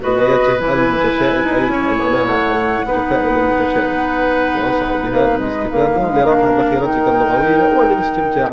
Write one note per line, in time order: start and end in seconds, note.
0.00 0.59 B3
0.00 0.57 F#4
0.00 1.72 B4
0.00 0.59 D#5
0.59 1.15 E3
0.59 2.86 E4
0.59 2.27 G#5
1.15 1.43 E4
1.43 1.68 D#4
1.68 1.96 C#4
1.68 2.85 C#5
1.99 2.26 B3
2.26 2.83 A3
2.26 5.10 F#5
2.85 5.11 B3
2.85 6.24 D#4
2.85 6.25 B4
5.10 5.39 A#3
5.10 5.38 F5
5.39 5.67 G#3
5.39 5.68 D#5
5.69 6.00 A#3
5.69 6.82 F5
6.00 6.22 G#3
6.22 6.79 A#3
6.22 6.80 D4
6.22 8.49 A#4
6.81 8.49 D#3
6.81 8.49 D#4
6.81 8.49 G5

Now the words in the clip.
روايته المتشائل أي معناها المتفائل المتشائل. وأنصح بها للاستفادة ولرفع ذخيرتك اللغوية وللاستمتاع